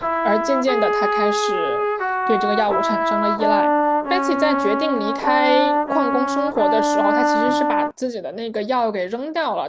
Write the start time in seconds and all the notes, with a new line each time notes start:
0.01 E4
0.67 G#4
1.99 F#4
2.71 E4
3.39 D4
4.04 C#4
5.23 D4
5.87 C#4
6.58 D4